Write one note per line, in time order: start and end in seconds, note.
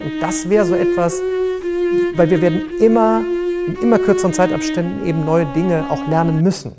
0.00 0.49 D#4
0.53 1.07 F4
1.07 1.61 F#4
1.61 2.13 F4
2.13 2.67 D#4
2.69 3.75 F4
3.75 4.27 F#4
4.27 4.81 D#4
4.82 6.41 C#4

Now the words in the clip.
Und das wäre so etwas, weil wir werden immer in immer kürzeren Zeitabständen eben neue Dinge auch lernen müssen.